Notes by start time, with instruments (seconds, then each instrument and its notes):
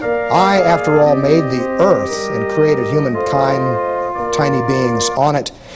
0.00 tuba A#3, trombone A#4, horn D5, trumpet F5
0.54 trombone G#4
1.04 tuba C4, trombone G4, trumpet D#5
1.56 horn C5
2.08 tuba G3, horn A#4
3.11 tuba A3, trombone F4, horn C5
4.14 tuba A#3, horn A#4, trumpet D5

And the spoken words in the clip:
I, after all, made the earth and created humankind, tiny beings on it.